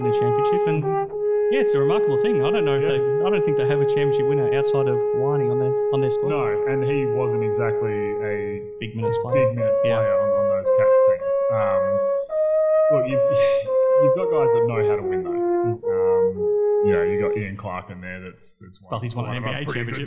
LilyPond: \new Staff \with { instrumentName = "horn" } { \time 4/4 \tempo 4 = 110 gis'4. g'8 gis'2~ | gis'1~ | gis'1~ | gis'1~ |
gis'8 ais'8 c''8 cis''2 c''8~ | c''8 cis''2 dis''4. | cis''4 c''4 ais'4 gis'8 fis'8 | f'4 ais'4 gis'2 | }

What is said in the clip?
in a championship. And yeah, it's a remarkable thing. I don't know if Yeah. they I don't think they have a championship winner outside of Wani on their on their squad. No, and he wasn't exactly a big minutes player. big minutes Yeah. player on, on those Cats teams. Um, look, you've you've got guys that know how to win though. Mm. Um, you know, you got Ian Clark in there. That's that's Well, he's won an NBA championship.